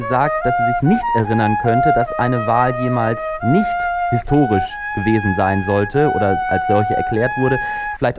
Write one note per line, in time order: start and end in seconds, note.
0.00 0.20 C#5
0.21 0.41 D#5
0.41 0.82 F5
0.83 1.01 F#5
1.01 1.22 A#5
1.24 1.64 G#5
1.64 2.05 F5
2.05 3.39 D#5
3.39 4.22 F5
4.26 4.68 F#5
4.68 5.92 G#5
5.92 7.13 F#5
7.13 7.95 G#5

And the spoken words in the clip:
sagt, dass sie sich nicht erinnern könnte, dass eine Wahl jemals nicht historisch gewesen sein sollte oder als solche erklärt wurde, vielleicht